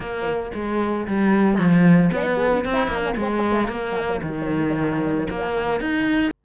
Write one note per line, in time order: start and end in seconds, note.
0.00 0.51 A#3
0.54 1.06 G#3
1.07 1.57 G3
1.57 2.10 F3
2.12 2.65 B3
2.65 2.87 C4
2.87 3.14 A#3
3.17 3.68 G#3
3.68 4.20 A#3
4.22 5.27 D#3
5.29 5.80 A#3
5.80 6.31 D#4